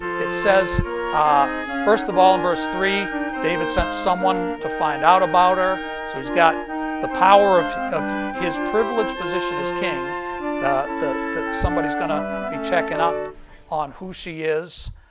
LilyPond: <<
  \new Staff \with { instrumentName = "flute" } { \time 4/4 \tempo 4 = 144 c''2 cis''4 dis''4 | f''8 fis''8 gis''4 g''2~ | g''4 f''2 g''4~ | g''2. gis''4 |
g''2 f''4 g''4~ | g''2 a''2~ | a''2.~ a''8 g''8 | fis''4 e''2 d''4 | }
  \new Staff \with { instrumentName = "oboe" } { \time 4/4 a'2 ais'4 gis'4~ | gis'4 ais'2. | c''2 ais'2~ | ais'1~ |
ais'4 c''2 b'4 | c''1~ | c''4 d''4 a'2~ | a'4 b'4 a'2 | }
  \new Staff \with { instrumentName = "clarinet" } { \time 4/4 f'2. dis'4 | cis'8 dis'8 f'4 dis'2~ | dis'2 d'4 dis'4~ | dis'2. f'4 |
dis'2 d'8 c'8 d'4 | e'8 f'8 g'8 e'8 f'2~ | f'2 e'2 | d'4. cis'16 b16 cis'4 fis'4 | }
  \new Staff \with { instrumentName = "bassoon" } { \time 4/4 f2 ais4 c'4 | cis'4 d'4 dis'4. d'8 | c'8 ais8 gis4 ais4 dis4~ | dis2 dis'4 d'4 |
dis'4 c'4 gis4 g4 | c'8 d'8 e'8 c'8 f'4 f4 | f'4 d'4 cis'2 | d'4 g4 a4 d4 | }
>>